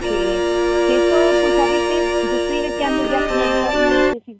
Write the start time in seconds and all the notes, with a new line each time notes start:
0.00 A#3 F4 D5 A#5
2.81 D#4 G4 D#5
3.07 D4
3.28 C4 A5
3.70 D4 F#4 D5
3.89 C5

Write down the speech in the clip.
que, que eso pues a veces yo estoy deseando ya finalizar mi tesis